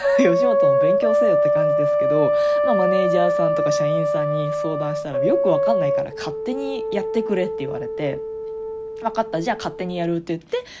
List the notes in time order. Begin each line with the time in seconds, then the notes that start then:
0.00 C#5
1.01 D5
5.10 C#5
6.09 A4